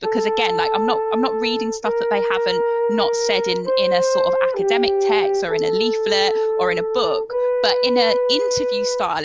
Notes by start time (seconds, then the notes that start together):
0.02 A4
1.83 A#4
3.65 C5
4.54 G4
5.48 A4
7.29 B4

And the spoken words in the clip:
because again, like I'm not I'm not reading stuff that they haven't not said in in a sort of academic text or in a leaflet or in a book, but in an interview style,